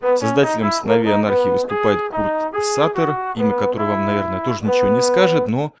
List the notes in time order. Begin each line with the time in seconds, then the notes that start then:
0.01 B3
0.20 C#4
0.42 D#4
0.62 E4
0.86 A#3
1.05 D#4
1.26 B3
1.69 G#4
2.12 D#4
2.52 G#4
2.94 F#4
3.38 B3
3.76 E4
4.66 B3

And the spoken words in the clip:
Создателем «Сыновей анархии» выступает Курт Саттер, имя которого вам, наверное, тоже ничего не скажет, но